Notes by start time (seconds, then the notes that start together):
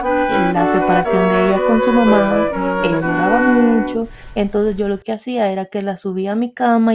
0.00 B3 D4 B4 G5
0.29 C#4 E4
0.52 D4 F#4 A4 F#5
0.80 B4
1.03 A#3 G4 C#5 E5
1.29 F#4
1.53 B3 B4 D5
1.78 C#5
2.02 E3 G4 D5
2.30 E4
2.49 F#3 C#4 A#4 C#5
2.78 D4
2.89 E4
3.00 B2 D4 F#4 B4